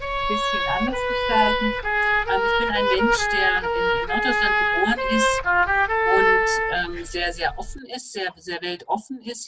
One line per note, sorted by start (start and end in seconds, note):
0.00 0.90 C#5
0.92 1.82 B4
1.83 2.26 G#4
2.26 2.71 A#4
2.74 2.97 B4
2.98 3.17 A#4
3.17 3.62 G#4
3.62 4.07 A#4
4.07 4.96 G#4
4.96 5.42 C5
5.44 5.66 F4
5.66 5.88 G4
5.88 6.78 A4